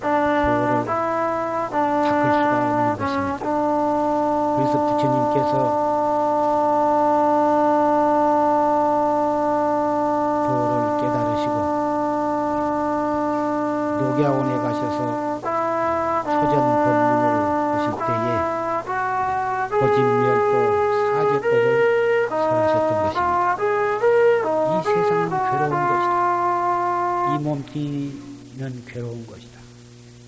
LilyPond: \new Staff \with { instrumentName = "trombone" } { \time 4/4 \tempo 4 = 70 d'4 e'4 d'4. cis'8 | d'1~ | d'1~ | d'1~ |
d'2 e'4 d'4~ | d'4 e'4 fis'4 gis'4~ | gis'4 ais'4 dis'4 f'8 gis'8 | ais'8 dis'8 gis'8 fis'8 f'2 | }